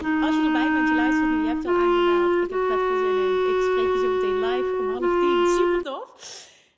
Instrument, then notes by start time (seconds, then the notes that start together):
clarinet
0.00 D#4
1.64 F4
2.48 F#4
4.98 F4